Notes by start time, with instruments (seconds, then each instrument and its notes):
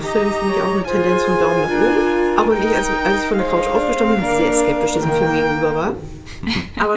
0.00 double bass D#4, viola G4, saxophone D#5, violin A#5
0.45 saxophone C#5
0.83 double bass F4, viola G#4, saxophone C5, violin G#5
1.67 double bass D4, viola F4, saxophone A#4
2.49 viola D#4, double bass D#4, violin G5
3.33 double bass G#3, saxophone C5, violin F5
3.74 viola D4
3.97 viola C4
4.19 double bass A#3, viola D4, saxophone A#4
5.00 double bass D#3, viola A#3, violin G5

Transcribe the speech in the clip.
Film für mich auch eine Tendenz vom Daumen nach oben. Auch wenn ich, als, als ich von der Couch aufgestanden bin, sehr skeptisch diesem Film gegenüber war. Aber